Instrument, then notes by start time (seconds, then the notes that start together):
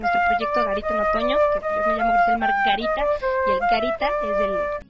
flute
0.02 F5
0.40 D5
0.82 D#5
1.20 D5
1.61 D#5
1.98 F5
2.39 G5
2.80 D#5
2.98 D5
3.21 C5
3.60 F5
3.78 E5
3.99 D5